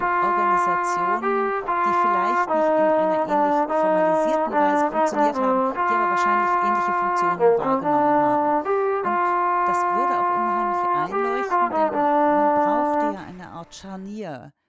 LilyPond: \new Staff \with { instrumentName = "trombone" } { \time 4/4 \tempo 4 = 146 f'2. g'4 | f'2 dis'2 | d'4 dis'2 d'4 | dis'8 d'8 c'4 f'2~ |
f'2 ais8 c'8 d'4~ | d'4 g'4 f'2~ | f'2. g'4 | f'8 dis'8 d'2. | }